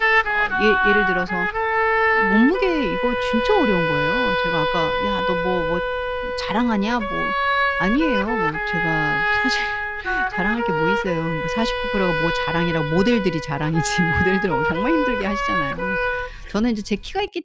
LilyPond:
\new Staff \with { instrumentName = "oboe" } { \time 4/4 \tempo 4 = 118 a'8 gis'8 fis'4. gis'8 a'4~ | a'4 b'2.~ | b'1~ | b'4.~ b'16 cis''2 b'16~ |
b'16 a'8 gis'2. fis'16~ | fis'16 gis'8 ais'4 b'2~ b'16~ | b'2. gis'4~ | gis'8 ais'8 b'4 cis''4 b'4 | }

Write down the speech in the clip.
어예 예를 들어서 몸무게 이거 진짜 어려운 거예요. 제가 아까 "야 너뭐뭐 자랑하냐?" 뭐 아니에요. 뭐 제가 사실 자랑할 게뭐 있어요. 뭐49 킬로가 뭐 자랑이라고 모델들이 자랑이지 모델들은 어 정말 힘들게 하시잖아요. 저는 인제 제 키가 있기